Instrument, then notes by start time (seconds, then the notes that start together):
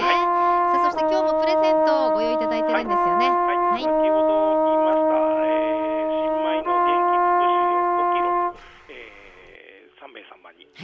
trombone
0.00 F4
0.94 D#4
2.84 F4
3.80 D#4
6.64 F4